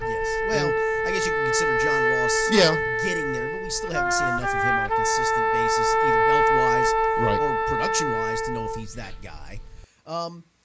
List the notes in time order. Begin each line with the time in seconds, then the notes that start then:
0.00 A4
3.92 F4
4.41 G4
4.89 A4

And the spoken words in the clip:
Yes. Well, I guess you can consider John Ross Yeah. getting there, but we still haven't seen enough of him on a consistent basis, either health wise Right. or production wise, to know if he's that guy. Um,